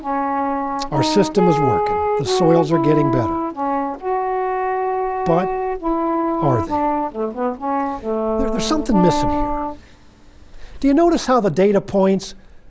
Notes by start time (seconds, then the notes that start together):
0.00 C#4
0.89 D#4
1.34 G#4
2.22 F#4
2.66 E4
3.52 C#4
3.99 F#4
5.78 E4
6.66 D4
7.11 A3
7.34 B3
7.57 C#4
7.99 A3
8.88 D4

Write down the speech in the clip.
Our system is working, the soils are getting better. But are they? There, there's something missing here. Do you notice how the data points